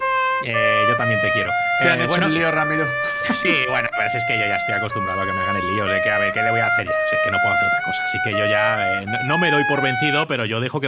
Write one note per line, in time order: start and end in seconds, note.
0.00 0.47 C5
0.52 0.98 D5
0.98 1.46 D#5
1.46 1.95 F5
1.97 3.91 D5
3.91 4.89 F5
4.89 5.85 C#5
5.85 6.34 D#5
6.35 6.84 F5
6.86 7.31 D#5
7.31 7.80 F5
7.80 8.29 F#5
8.31 8.76 D#5
8.76 9.00 F5
9.06 9.28 F#5
9.28 9.75 G#5
9.75 10.24 F#5